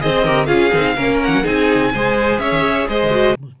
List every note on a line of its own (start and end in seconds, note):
0.00 0.48 C4
0.00 0.24 G#4
0.00 0.24 C5
0.00 0.46 D#5
0.24 0.46 G4
0.24 0.46 A#4
0.46 0.71 C#4
0.46 0.70 F4
0.46 0.94 G#4
0.46 1.18 F5
0.72 0.96 C4
0.72 0.96 D#4
0.96 1.44 A#3
0.96 1.43 C#4
0.96 1.42 A#4
1.23 1.46 F#5
1.42 1.93 C4
1.42 1.91 D#4
1.42 1.90 G#4
1.42 2.39 G#5
1.93 2.38 G#3
1.93 3.11 G#4
1.93 2.40 C5
2.38 2.86 C#4
2.38 2.88 C#5
2.38 2.87 E5
2.88 3.35 G#3
2.88 3.35 C5
2.88 3.35 D#5
3.11 3.35 F#4